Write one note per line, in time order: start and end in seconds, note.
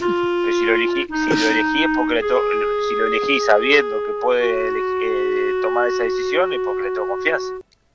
0.00 1.07 F4
1.09 2.18 D#4
2.18 4.36 G#4
4.38 7.61 F#4